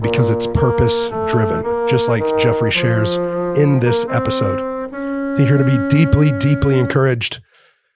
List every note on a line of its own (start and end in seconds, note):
0.01 0.55 A#2
0.55 1.09 A#3
1.10 1.63 A3
1.63 2.17 A#3
2.17 2.72 D#3
2.74 3.83 F3
3.84 4.06 A#3
4.06 4.88 C4
4.91 6.96 C#4